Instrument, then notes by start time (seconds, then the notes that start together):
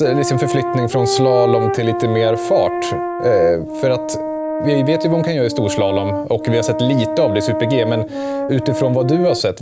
horn
0.02 F4
0.90 G4
1.76 F4
3.57 D#4
5.40 D4
6.29 D#4
8.07 C#4
8.50 D#4
8.95 F4